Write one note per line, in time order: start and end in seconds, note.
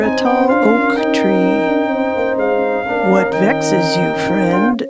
0.00 0.49 C4
0.00 0.47 D#4
0.00 0.72 C5
0.00 0.24 G#5
0.25 0.48 G5
0.47 0.96 D4
0.47 0.94 F4
0.47 0.96 F5
0.72 1.90 A#4
0.96 1.67 D#4
0.96 2.86 D#4
0.96 2.37 G5
1.67 1.88 D4
1.88 2.11 C4
1.94 2.85 C5
2.15 2.36 A#3
2.36 2.83 G#3
2.36 3.32 F5
2.85 3.30 A#3
2.85 3.30 D4
2.85 4.74 A#4
3.30 4.24 D#3
3.30 4.48 D#4
3.30 4.74 G5
4.25 4.48 D#4
4.48 4.71 D4
4.48 4.74 F4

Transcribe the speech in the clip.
a tall oak tree. What vexes you, friend?